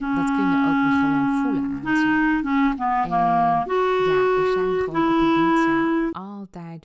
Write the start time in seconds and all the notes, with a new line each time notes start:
0.00 C#4
1.83 D#4
2.43 C#4
2.77 B3
3.08 A#3
3.66 F#4
4.91 E4